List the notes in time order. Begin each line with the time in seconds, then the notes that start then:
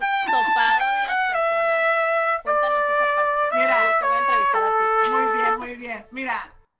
0.00 G5
0.27 A5
0.80 G5
1.08 F#5
1.34 E5
2.45 D5
3.51 E5
4.02 C#5
4.53 A4